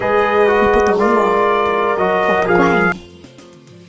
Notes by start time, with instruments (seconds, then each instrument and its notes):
0.00 tuba G#3, trombone G#4, horn B4, trumpet D#5
0.46 trombone F#4
0.99 trombone F4, horn A#4, trumpet D5
1.95 tuba F#3, trombone F#4, trumpet D#5
2.45 tuba F3, trombone G#4, trumpet F5